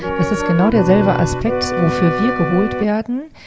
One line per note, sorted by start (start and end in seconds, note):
0.00 0.72 F#3
0.00 0.36 C#4
0.00 0.71 A#4
0.00 0.70 C#5
0.36 0.54 D4
0.55 0.72 E4
0.70 1.44 B2
0.70 1.44 D4
0.70 1.44 F#4
0.70 1.42 B4
1.44 2.85 B3
1.44 2.85 F#4
1.44 2.85 B4
1.44 2.85 D5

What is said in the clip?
das ist genau derselbe Aspekt, wofür wir geholt werden,